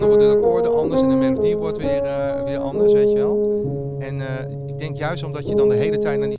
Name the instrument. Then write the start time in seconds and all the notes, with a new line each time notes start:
tuba
0.00 G#3
0.41 A#3
0.91 C4
1.36 G#3
1.82 C#4
2.74 G#3
3.63 C#3
5.47 G#3